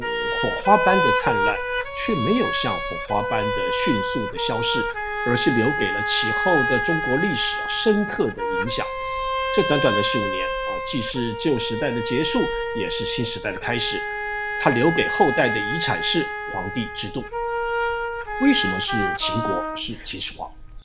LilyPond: \new Staff \with { instrumentName = "oboe" } { \time 4/4 \tempo 4 = 97 ais'4 b'4 ais'8 b'8 cis''4~ | cis''4 b'2 ais'4 | gis'1~ | gis'4. ais'8 c''2~ |
c''2 ais'2~ | ais'2 gis'2~ | gis'1 | ais'4. gis'4 g'8 dis'4 | }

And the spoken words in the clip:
火花般的灿烂，却没有像火花般的迅速的消逝，而是留给了其后的中国历史啊深刻的影响。这短短的十五年啊，既是旧时代的结束，也是新时代的开始。它留给后代的遗产是皇帝制度。为什么是秦国？是秦始皇？